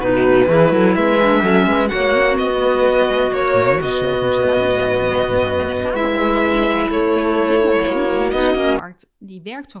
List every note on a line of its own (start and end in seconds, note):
0.00 0.47 B2
0.00 0.48 D#4
0.00 0.47 F#4
0.00 0.95 B4
0.47 0.71 E3
0.47 1.19 E4
0.47 0.71 G#4
0.71 0.94 F#3
0.71 0.94 A4
0.94 1.42 G#3
0.94 1.42 B4
0.94 1.88 E5
1.21 1.42 D4
1.42 1.66 F#3
1.42 1.87 C#4
1.42 1.66 A4
1.66 1.89 G#3
1.66 1.91 B4
1.87 5.92 F#4
1.87 2.35 C#5
1.87 2.35 F#5
1.93 2.38 A#3
2.35 3.31 B3
2.35 3.30 B4
2.35 3.33 D#5
3.31 3.78 A#3
3.31 3.80 C#5
3.81 5.93 B3
3.81 6.91 B4
3.81 5.94 D#5
5.93 6.88 G#3
5.93 8.32 E4
5.93 6.90 E5
6.89 7.84 A3
6.89 7.86 A4
6.89 8.30 C#5
7.86 8.32 A#3
7.86 8.79 F#4
8.30 8.54 B3
8.30 8.55 D#4
8.30 8.78 D#5
8.54 8.78 A#3
8.54 8.79 C#4